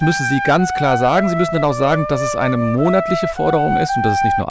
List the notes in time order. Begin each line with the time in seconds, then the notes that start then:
0.00 G5
0.56 F#5
1.10 E5
1.66 D5
2.77 E5
3.34 F#5
3.87 G5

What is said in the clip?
müssen Sie ganz klar sagen. Sie müssen dann auch sagen, dass es eine monatliche Forderung ist und dass es nicht nur